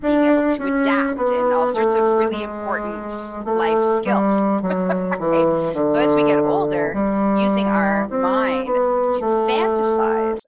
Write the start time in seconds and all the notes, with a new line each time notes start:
0.02 D4
0.58 C#4
1.16 B3
1.73 A3
2.30 G#3
3.45 A3
4.04 G3
4.62 F#3
5.19 E3
5.73 D3
6.93 G3
8.09 C4
8.65 B3
9.20 A3